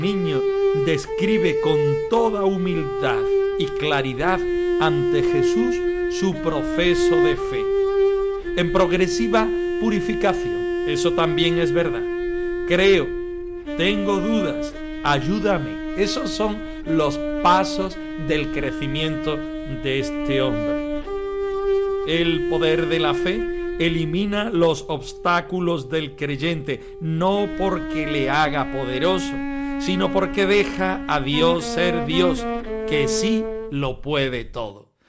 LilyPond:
\new Staff \with { instrumentName = "viola" } { \time 4/4 \tempo 4 = 57 g'4 a'4 g'2 | f'2 dis'8 f'8 g'4 | f'1~ | f'4 d'4 dis'2 |
d'4 dis'2 d'4 | g'4 f'2 g'4~ | g'2 dis'4 cis'4~ | cis'4.~ cis'16 b16 ais8 c'16 ais16 a4 | }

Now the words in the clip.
niño describe con toda humildad y claridad ante Jesús su proceso de fe. En progresiva purificación, eso también es verdad. Creo, tengo dudas, ayúdame. Esos son los pasos del crecimiento de este hombre. El poder de la fe elimina los obstáculos del creyente, no porque le haga poderoso, sino porque deja a Dios ser Dios, que sí lo puede todo.